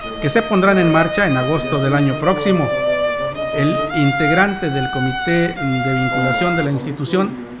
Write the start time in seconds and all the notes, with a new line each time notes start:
0.00 D#5
2.23 D5
3.34 D#5
3.89 F5
4.47 F#5
5.56 F5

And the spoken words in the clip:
que se pondrán en marcha en agosto del año próximo. El integrante del comité de vinculación de la institución,